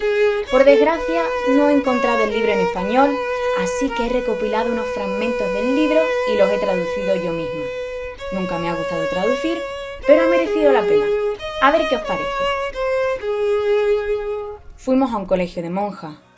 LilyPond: \new Staff \with { instrumentName = "violin" } { \time 4/4 \tempo 4 = 132 gis'4 cis''8 a'8 b'2 | cis''4 ais'4 b'2~ | b'8 ais'8 b'2.~ | b'1~ |
b'2 cis''2~ | cis''2 c''4 gis'4~ | gis'4 dis''4. cis''4. | c''4 gis'2. | }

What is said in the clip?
Por desgracia, no he encontrado el libro en español, así que he recopilado unos fragmentos del libro y los he traducido yo misma. Nunca me ha gustado traducir, pero ha merecido la pena. A ver qué os parece. Fuimos a un colegio de monjas,